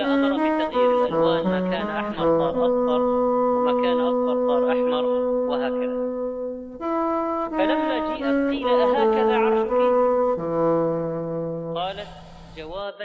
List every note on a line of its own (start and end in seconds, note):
0.00 0.35 C#4
0.35 0.71 D#4
0.71 1.07 B3
1.10 1.43 E3
1.43 1.77 F#3
1.77 2.13 G#3
2.17 2.51 E3
2.51 6.79 B3
6.79 7.50 E4
7.50 8.19 D#4
8.19 8.55 C#4
8.61 8.95 B3
8.95 9.67 A3
9.67 10.36 B3
10.36 11.79 E3